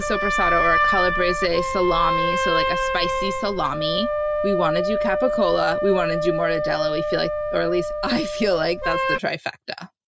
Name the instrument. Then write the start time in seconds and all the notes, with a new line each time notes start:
oboe
0.00 D5
1.52 C5
3.71 D5
8.82 C5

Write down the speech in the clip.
soppressata or a calabrese salami. So, like a spicy salami. We want to do capicola. We want to do mortadella. We feel like, or at least I feel like that's the trifecta.